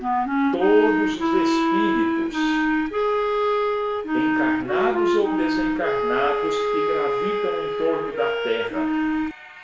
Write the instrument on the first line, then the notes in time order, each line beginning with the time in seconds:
clarinet
0.00 B3
0.26 C#4
0.58 D#4
1.18 E4
2.30 D#4
2.90 G#4
4.04 D#4
4.65 F#4
4.92 F4
5.21 D#4
5.80 G#4
8.13 A#4
8.71 D#4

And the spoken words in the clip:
todos os espíritos encarnados ou desencarnados que gravitam em torno da terra.